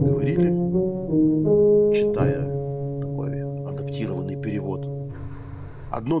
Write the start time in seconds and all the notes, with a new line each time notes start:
0.00 C#3
0.36 F3
0.72 F#3
1.08 D#3
1.44 G#3
2.19 C#3